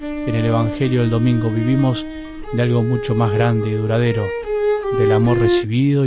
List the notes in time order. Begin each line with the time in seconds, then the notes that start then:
0.00 D4
0.80 D#4
2.43 G#4
4.04 A#4
4.43 G#4
4.82 G4
5.26 F4